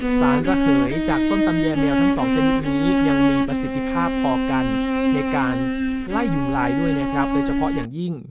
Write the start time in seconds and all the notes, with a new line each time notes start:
0.00 B3
0.45 C#4
0.90 D#4
1.74 C#4
2.18 C4
2.64 C#4
3.47 C4
6.10 C#4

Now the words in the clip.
สารระเหยจากต้นตำแยแมวทั้งสองชนิดนี้ยังมีประสิทธิภาพพอกันในการไล่ยุงลายด้วยนะครับ โดยเฉพาะอย่างยิ่ง